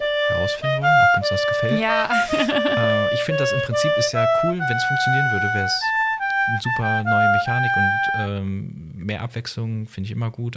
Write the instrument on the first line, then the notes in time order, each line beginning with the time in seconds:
clarinet
0.00 D5
0.61 D#5
0.81 F5
1.21 D5
1.87 D#5
2.08 F5
2.28 D#5
2.49 D5
3.28 C#5
3.70 D5
4.13 E5
4.59 F#5
5.80 A5
6.19 G5
6.64 A5
6.81 G5
7.04 F5
7.44 G5